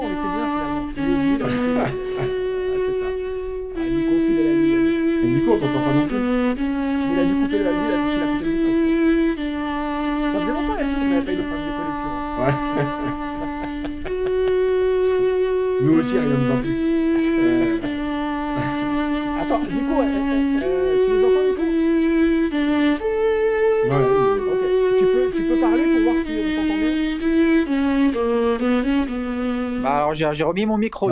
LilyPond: \new Staff \with { instrumentName = "viola" } { \time 4/4 \tempo 4 = 64 d'4 cis'8 b8 fis'2 | e'2 d'8 b8 cis'4 | d'4 e'4 d'4. cis'8 | d'2. fis'4~ |
fis'4 b8. e'4~ e'16 d'4~ | d'4 cis'4 fis'4 e'4 | d'8 a'4 g'8 fis'4 e'4 | dis'4 e'8 cis'8 ais8 b16 cis'16 b4 | }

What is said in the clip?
on était bien finalement. Il est venu, il a voilà, c'est ça. Ah, Nico, fidèle à lui-même. Et Nico, on t'entend pas non plus. Mais il a dû couper le, lui, parce qu'il a coupé le micro, je pense. Ça faisait longtemps, Yacine, qu'on n'avait pas eu de problème de connexion. Hein. Ouais. Nous aussi, rien ne va plus. Euh... Attends, Nico, euh, euh, tu nous entends, Nico? Ouais, il nous entend. Ok. Tu peux, tu peux parler pour voir si on t'entend bien? Bah alors j'ai remis mon micro